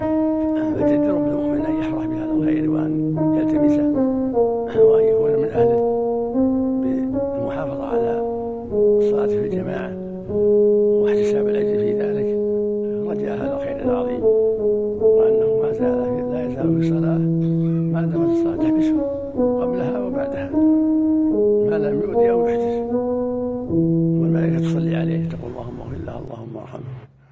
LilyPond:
\new Staff \with { instrumentName = "tuba" } { \time 4/4 \tempo 4 = 76 dis'4 d'4 dis'4 dis4 | dis'8 d'8 c'8 ais8 a4 ais4 | c'4 cis'4 ais4 gis4 | fis4 gis2.~ |
gis4 cis'8 b8 a8 gis8 a4 | b4 e2 e'8 dis'8 | cis'8 b4 cis'8 dis'4 gis4 | ais4 b4 e2 | }